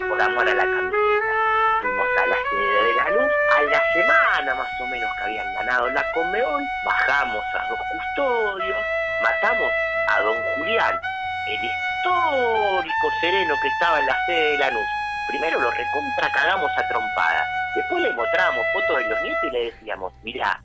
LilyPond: \new Staff \with { instrumentName = "trumpet" } { \time 4/4 \tempo 4 = 98 fis'4. gis'8 a'4 b'4 | cis''4 d''4 e''4 fis''4~ | fis''4. e''8 fis''2~ | fis''2 e''2~ |
e''2 fis''2~ | fis''8 g''8 a''2 fis''4 | gis''2. fis''4~ | fis''4.~ fis''16 e''2~ e''16 | }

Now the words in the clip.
por amor a la camiseta. Fuimos a la sede de la luz, a la semana más o menos que habían ganado la Conmebol, bajamos a dos custodios, matamos a don Julián, el histórico sereno que estaba en la sede de la luz. Primero lo recontra cagamos a trompadas. Después le mostrábamos fotos de los nietos y le decíamos, mira,